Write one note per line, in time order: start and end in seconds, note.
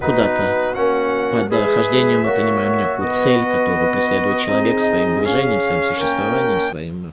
0.00 0.75 B3
0.00 0.75 D#4
0.00 1.50 F#4
0.00 0.74 B4
0.74 1.49 A#3
0.74 1.50 C#4
0.74 1.49 F#5
1.49 2.24 G#3
1.49 2.25 G#4
1.49 2.23 B4
1.49 3.00 E5
2.23 3.01 A#3
2.23 4.48 F#4
2.23 2.98 C#5
2.99 4.48 B3
2.99 4.49 B4
2.99 5.25 D#5
4.48 5.23 C4
4.48 5.23 D#4
4.48 5.96 G#4
5.23 6.73 C#4
5.23 6.00 C#4
5.23 6.00 F5
5.96 6.73 A#3
5.96 6.71 A#4
5.96 6.73 G5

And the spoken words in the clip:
куда-то, под хождением мы понимаем некую цель, которую преследует человек своим движением, своим существованием, своим